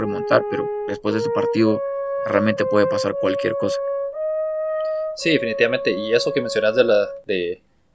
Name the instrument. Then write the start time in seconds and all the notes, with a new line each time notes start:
horn
0.00 G#4
1.07 A#4
1.58 C#5
2.57 C5
3.09 C#5
4.13 D#5
5.19 C#5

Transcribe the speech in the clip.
remontar, pero después de este partido realmente puede pasar cualquier cosa. Sí, definitivamente. Y eso que mencionas de la de,